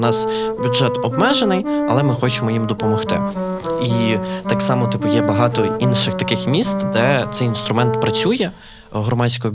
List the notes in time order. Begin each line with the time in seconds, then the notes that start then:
0.00 A3
0.56 B3
1.09 C4
1.62 D4
2.22 G#3
2.77 A3
3.05 G3
3.33 F#3
3.62 E3
3.88 F#3
4.43 G3
4.98 D4
5.51 A3
5.80 G3
6.04 F#3
6.63 G3
7.18 G#3
7.74 A3